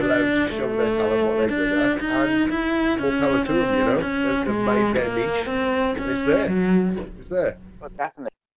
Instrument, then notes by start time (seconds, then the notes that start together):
cello
0.00 D4
0.50 A3
1.49 D4
1.99 D#4
2.49 E4
2.98 C#4
3.46 C4
4.01 C#4
4.46 G#3
4.97 A#3
5.45 C4
5.98 C#4
6.46 F#3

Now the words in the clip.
allowed to show their talent, what they're good at, and more power to them, you know? They've, they've made their niche, and it's there. It's there. Well, definitely.